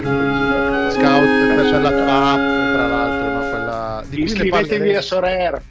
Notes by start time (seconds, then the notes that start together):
0.00 C#3 C#4 G#4 F5
0.49 C#4
0.71 F#5
0.93 C4 D#4 G#5
1.62 F#5
1.84 C#4 F5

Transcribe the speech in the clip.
di un po' di giocatori. Scout per, per, per la tua app, tra l'altro, no? Quella di Iscrivetevi a Sorer.